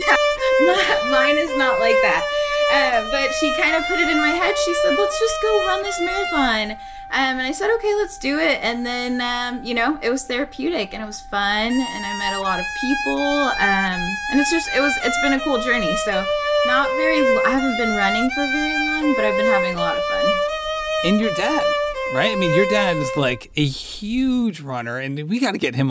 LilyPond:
\new Staff \with { instrumentName = "violin" } { \time 4/4 \tempo 4 = 82 d''8 c''8 d''4 c''4 d''4 | dis''4 f''4 d''4 dis''4 | f''4 g''2.~ | g''1 |
ais''4 gis''4 g''4 gis''4 | g''8 f''8 dis''4 d''4 c''4 | f''4 g''4 c''4 d''4 | dis''4 d''4 c''2 | }